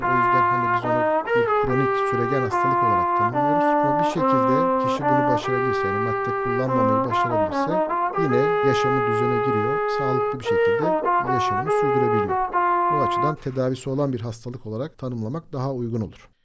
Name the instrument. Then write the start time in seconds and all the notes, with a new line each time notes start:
trombone
0.01 F4
0.83 D#4
1.26 A#4
1.47 G#4
1.68 G4
2.51 F4
3.32 D4
4.16 C4
5.00 D4
5.43 G4
6.67 C4
7.09 F4
7.30 D#4
7.50 C#4
7.69 D#4
7.89 F4
8.13 G4
8.30 G#4
10.45 A#4
10.82 D#4
11.04 F4
11.26 F#4
11.66 G#4
12.28 F#4
12.52 F4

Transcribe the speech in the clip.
O yüzden hani biz onu bir kronik süregen hastalık olarak tanımlıyoruz. Ama bir şekilde kişi bunu başarabilirse yani madde kullanmamayı başarabilirse yine yaşamı düzene giriyor. Sağlıklı bir şekilde yaşamını sürdürebiliyor. O açıdan tedavisi olan bir hastalık olarak tanımlamak daha uygun olur.